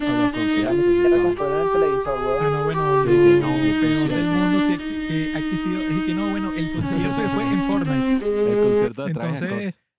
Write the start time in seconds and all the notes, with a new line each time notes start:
0.00 D4
0.33 D#4
0.68 F4
1.37 G4
2.05 G#4
2.73 G4
3.07 F4
3.40 D#4
4.09 D4
4.79 D#4
6.82 C#4
7.85 C4
8.21 G#3